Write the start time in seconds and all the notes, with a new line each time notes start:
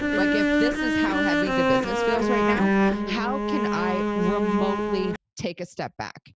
0.00 D4
0.74 D#4
1.12 D4
1.46 C4
1.83 A#3
2.20 G#3
2.58 G3
2.92 G#3